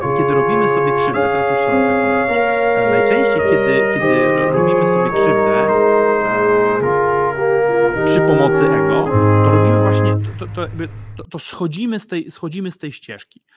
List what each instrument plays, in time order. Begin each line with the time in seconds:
0.00 tuba C#3, trombone F4, horn G#4, trumpet C#5
1.13 tuba C#4, trombone G#4, horn C#5, trumpet F5
1.70 tuba C4
2.27 tuba A#3, trombone A#4
2.83 tuba G#3
3.38 tuba G3, trumpet D#5
3.99 tuba D#3, trombone G4, horn C5
4.52 tuba F3, trombone G#4, trumpet C#5
5.10 tuba G3, trombone D#4, horn A#4
5.68 tuba G#3, trumpet C5
6.20 horn G#4
6.80 tuba C#3, trombone F4, trumpet A#4
7.34 trombone A#3, horn G4
7.68 horn F4
7.92 tuba D#3, trombone D#4, horn G4
8.50 trombone C#4
9.04 trombone C4, horn D#4, trumpet G#4
9.12 tuba G#2